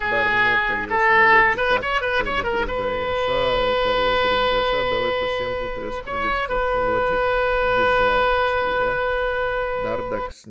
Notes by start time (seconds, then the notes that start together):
0.00 G#4
0.89 A4
1.56 B4
1.82 C#5
2.01 B4
2.25 C#5
2.43 A#4
2.67 B4
6.06 C#5
6.48 B4